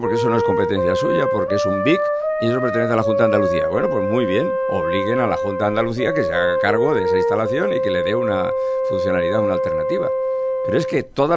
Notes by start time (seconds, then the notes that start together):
0.01 A#4
0.75 C5
1.47 D5
2.21 D#5
2.99 C#5
3.72 C5
5.96 C#5
6.33 C5
6.66 A#4
7.41 C5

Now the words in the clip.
porque eso no es competencia suya, porque es un BIC y eso pertenece a la Junta de Andalucía. Bueno, pues muy bien, obliguen a la Junta de Andalucía que se haga cargo de esa instalación y que le dé una funcionalidad, una alternativa. Pero es que toda